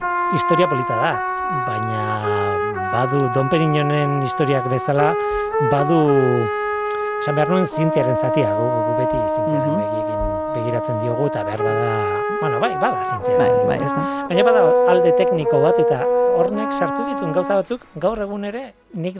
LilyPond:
\new Staff \with { instrumentName = "trombone" } { \time 4/4 \tempo 4 = 109 f'2 fis'2 | gis'4 fis'2.~ | fis'4 gis'4 a'8 fis'8 gis'4~ | gis'2 dis'2~ |
dis'1~ | dis'4 gis'2 fis'4 | b4 cis'4 b2 | ais4 b4 cis'2 | }